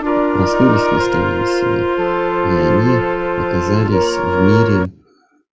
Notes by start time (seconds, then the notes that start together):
0.00 D4 F4 A#4 D5
0.50 D#4
0.98 F4 C5
1.97 F3 A4
3.90 A#3 A#4 C#5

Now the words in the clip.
проснулись ни с того ни с сего, и они оказались в мире